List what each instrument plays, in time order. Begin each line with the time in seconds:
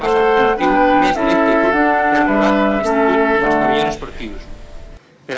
0.00 bassoon A3, clarinet A4, oboe C5, flute F#5
0.56 bassoon B3, clarinet D4, oboe B4, flute G5
1.14 bassoon C#4, clarinet E4, oboe A4, flute E5
1.72 bassoon D4, clarinet D4, flute F#5
2.26 bassoon G3, oboe B4, flute E5
2.82 bassoon A3, clarinet C#4, oboe A4
3.39 bassoon D3, clarinet A3, flute F#5